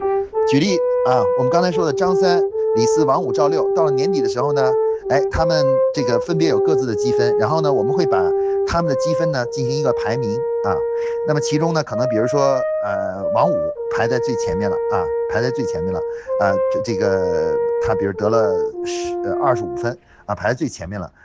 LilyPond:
\new Staff \with { instrumentName = "horn" } { \time 4/4 \tempo 4 = 96 g'8 a'8 b'4.~ b'16 a'16 g'4 | a'4 g'2 a'4 | g'8 c''4 b'8 g'4 gis'4 | g'2 c''4 ais'4~ |
ais'2. dis''4~ | dis''4 d''4 ais'2~ | ais'2 c''4 ais'4~ | ais'4 a'4 f'2 | }